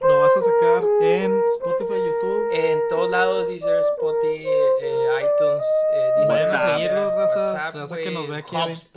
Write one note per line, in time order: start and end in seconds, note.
0.01 0.41 C5
0.41 0.79 A#4
0.79 1.19 G#4
1.20 1.60 A#4
1.60 1.79 C5
1.79 3.59 A#4
3.61 3.97 D5
3.97 4.37 A#4
4.43 4.81 C5
4.81 5.20 A#4
5.20 5.59 D5
5.59 6.58 D#5
6.58 6.77 D5
6.77 7.57 D#5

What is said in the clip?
Lo vas a sacar en Spotify, YouTube. En todos lados, Deezer, Spotify, eh, iTunes, eh, Deezer, Vayan a WhatsApp. seguirlos, raza, WhatsApp, raza que nos ve aquí.